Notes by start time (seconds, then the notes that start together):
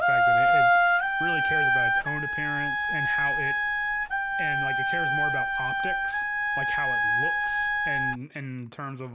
0.00 F5
1.00 G5
2.04 G#5
4.09 G5
6.11 G#5